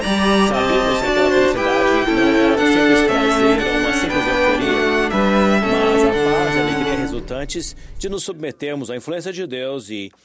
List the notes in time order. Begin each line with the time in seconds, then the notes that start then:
0.00 G3 G4 D5 A#5
0.51 C4 D#5 A5
1.02 D4 F#4 D5
1.29 C5
1.54 E4 G4 B4 G5
2.05 C#4 E4 A4
2.57 D4 F#5
3.08 A3 C#4 E5
3.58 D4 F#5
3.84 C#4
4.08 B3 B4 G5
4.59 A3 F#4 F#5
5.09 G3 B4 E5
5.60 A3 C#4 A4
6.12 D3 D4 F#5
6.65 C#4